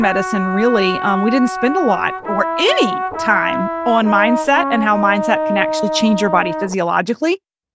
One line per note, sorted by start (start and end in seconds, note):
0.00 2.23 F#4
2.25 2.66 E4
2.66 3.11 F#4
3.13 4.03 E4
4.03 4.47 D#4
4.47 4.90 C#4
4.90 6.69 D#4